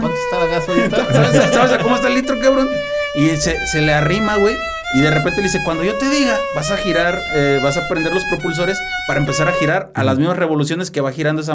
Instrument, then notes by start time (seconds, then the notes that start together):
violin
0.02 B4
0.66 C#5
0.90 D5
1.78 C#5
2.23 D5
3.52 G5
3.96 E5
4.83 F5
5.26 G#5
5.73 C#5
6.61 D#5
7.06 F5
7.95 G#5
8.39 F#5
9.26 C#5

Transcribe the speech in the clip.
cuánto está la gas ahorita? ¿Sabes, sabes a cómo está el litro, cabrón? Y se, se le arrima, güey. Y de repente le dice, cuando yo te diga, vas a girar, eh, vas a prender los propulsores para empezar a girar a las mismas revoluciones que va girando esa